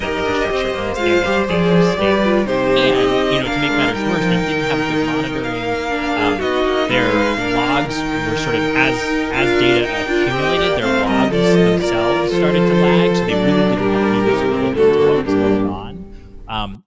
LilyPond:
<<
  \new Staff \with { instrumentName = "violin" } { \time 4/4 \tempo 4 = 122 dis''2 f''4 d''4~ | d''4 c''4 dis''4 f''4 | g''2. f''4~ | f''4 dis''4 f''2 |
g''2. f''4 | g''2 f''8 dis''8 d''8 dis''8 | d''4 c''2 d''4 | ais'2 a'4 g'4 | }
  \new Staff \with { instrumentName = "violin" } { \time 4/4 ais'4 c''2. | b'4 g'2 ais'4~ | ais'1~ | ais'8 gis'8 fis'4 b'4 ais'4~ |
ais'1~ | ais'4 dis''8 d''8 c''8 ais'8 a'4 | ais'4 a'2. | g'2 fis'4 d'4 | }
  \new Staff \with { instrumentName = "viola" } { \time 4/4 g'2 f'8 g'8 gis'4 | g'8 f'8 dis'2 d'4 | dis'1 | d'4 dis'2 d'4 |
dis'2. f'4 | dis'8 f'8 g'4 c'4 f'4~ | f'2. d'4~ | d'4 dis'8 c'8 a8 ais16 c'16 ais4 | }
  \new Staff \with { instrumentName = "cello" } { \time 4/4 dis'8 d'8 c'8 ais8 gis8 g8 f4 | g4 c4 c'4 ais8 gis8 | g8 f8 dis2 ais4~ | ais4 b8 ais8 gis4 ais4 |
dis2 dis'4 d'4 | dis'8 d'8 c'8 ais8 a8 g8 f4 | ais4 f2 fis4 | g4 c4 d4 g,4 | }
>>